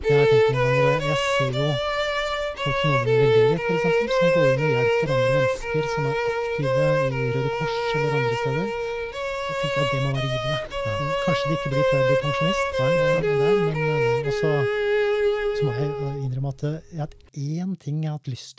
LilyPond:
\new Staff \with { instrumentName = "violin" } { \time 4/4 \tempo 4 = 118 a'4 b'4 cis''4 d''4~ | d''4 cis''4 a'4 ais'4 | c''4 ais'4 c''4 ais'4~ | ais'4 c''4 ais'2~ |
ais'2 cis''2 | dis''4 cis''2 c''4 | cis''4 c''4 gis'4 ais'4 | gis'1 | }